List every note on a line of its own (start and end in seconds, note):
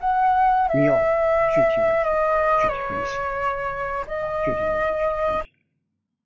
0.00 0.68 F#5
0.68 2.04 E5
2.04 2.68 D#5
2.68 4.05 C#5
4.07 5.43 D#5